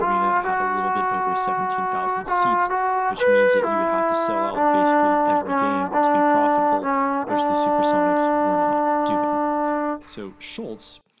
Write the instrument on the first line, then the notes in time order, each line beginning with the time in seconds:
trombone
0.00 F4
0.44 F#4
2.27 F4
2.69 F#4
3.19 B4
3.63 E4
4.54 D4
5.46 C#4
5.93 D4
6.81 C#4
7.27 D4